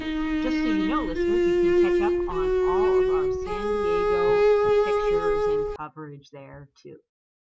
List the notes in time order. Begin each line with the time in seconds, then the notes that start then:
0.00 D#4
1.15 F4
2.30 F#4
3.46 G#4